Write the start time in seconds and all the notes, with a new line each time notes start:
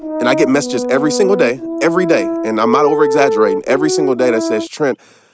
0.00 D#4
0.54 B3
1.58 E4
2.59 A4
3.66 F#4
4.15 E4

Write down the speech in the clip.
And I get messages every single day, every day, and I'm not over exaggerating, every single day that says, Trent,